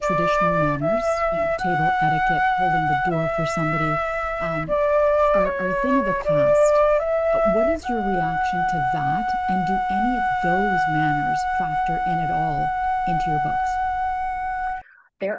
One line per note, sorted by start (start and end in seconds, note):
0.00 0.78 D5
0.80 1.58 E5
1.58 3.10 F#5
3.10 4.66 E5
4.67 5.44 D5
5.44 6.22 C#5
6.24 6.99 D5
6.99 7.77 E5
7.82 14.82 F#5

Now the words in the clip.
traditional manners, you know, table etiquette, holding the door for somebody, um, are, are a thing of the past. Uh, what is your reaction to that? And do any of those manners factor in at all into your books? There